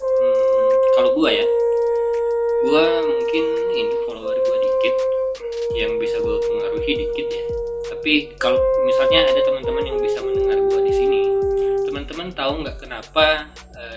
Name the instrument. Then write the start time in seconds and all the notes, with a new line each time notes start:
horn
0.00 C5
1.21 A#4
4.22 C5
5.40 A#4
8.40 C5
9.62 A#4
9.89 G#4
10.20 G4